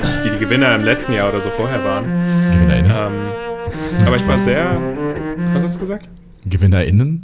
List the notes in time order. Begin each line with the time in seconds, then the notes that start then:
0.00 D4
0.39 C#4
0.80 D4
1.03 C4
1.23 A#3
1.62 C4
2.05 F3
2.90 A#3
3.73 D#3
3.91 F3
4.13 G3
4.54 C3
4.95 D3
5.17 D#3
5.37 F3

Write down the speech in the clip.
wie die Gewinner im letzten Jahr oder so vorher waren. GewinnerInnen? Ähm, aber ich war sehr. Hast du gesagt? GewinnerInnen?